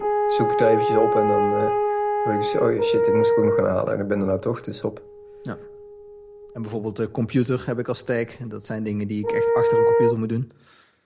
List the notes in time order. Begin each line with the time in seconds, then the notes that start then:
0.00 G#4
2.78 A#4
3.70 G#4
9.23 A#4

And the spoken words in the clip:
zoek ik daar eventjes op en dan uh, denk ik, oh ja, shit, dit moest ik ook nog gaan halen. En ik ben er nou toch, dus op. Ja. En bijvoorbeeld de computer heb ik als tag. Dat zijn dingen die ik echt achter een computer moet doen.